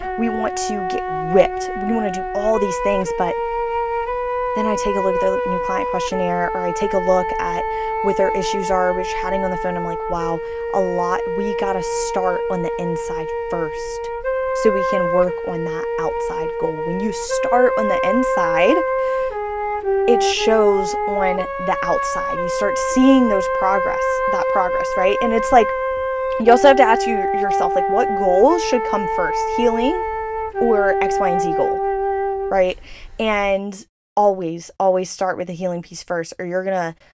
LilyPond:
\new Staff \with { instrumentName = "flute" } { \time 4/4 \tempo 4 = 59 fis'2~ fis'8 b'8 ais'4 | b'2 a'2~ | a'2 ais'2~ | ais'2 c''4 ais'4~ |
ais'4 c''2 gis'8 g'8 | gis'4 cis''4 c''2~ | c''2 g'2 | a'2 g'2 | }